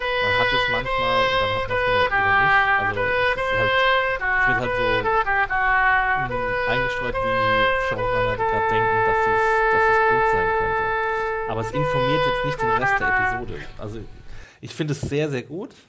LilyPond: \new Staff \with { instrumentName = "oboe" } { \time 4/4 \tempo 4 = 143 b'2 c''2 | b'4 g'2 b'4 | c''2 fis'4 b'4 | a'8 g'8 fis'2 b'4~ |
b'4 c''2 b'4 | a'1~ | a'1 | b'2 a'8 g'8 fis'4 | }